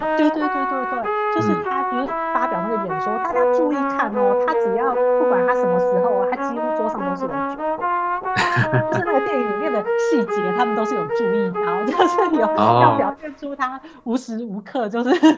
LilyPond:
\new Staff \with { instrumentName = "trombone" } { \time 4/4 \tempo 4 = 146 dis'4 fis'4. gis'4. | fis'4 e'2 fis'4 | b4 cis'4 b4 ais4 | b2.~ b8 cis'8 |
dis'4 cis'8 c'16 cis'8. dis'8 f'4 | fis'8 f'8 dis'4 gis'2 | ais'4 gis'2 ais'4 | gis'4 f'4 dis'4 cis'4 | }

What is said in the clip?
对对对对对，就是他，就是发表那个演说，嗯、大家注意看哦。他只要不管他什么时候，他几乎桌上都是有酒，就是那个电影里面的细节，他们都是有注意到， 就是有要表现出他无时无刻就是